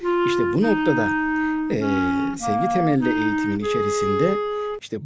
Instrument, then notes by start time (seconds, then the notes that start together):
clarinet
0.00 F4
0.58 D#4
1.76 C#4
2.38 A#3
2.98 D#4
3.59 G#4